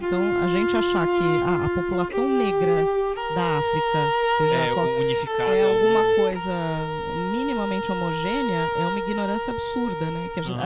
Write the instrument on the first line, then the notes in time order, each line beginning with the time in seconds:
violin
0.00 F4
2.11 G4
3.15 A#4
5.26 A4
6.34 A#4